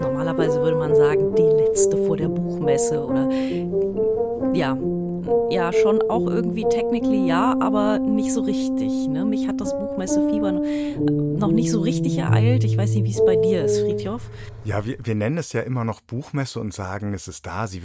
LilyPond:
\new Staff \with { instrumentName = "tuba" } { \time 4/4 \tempo 4 = 137 c'4 b4 a8 g8 a4 | g4 f4 ais4 c'4 | f8 g8 a8 ais8 c'4 f4 | ais4 a4 f4 ais4 |
c'1~ | c'2 cis'4 d'4~ | d'4 d4 e2 | a,2 a4 gis4 | }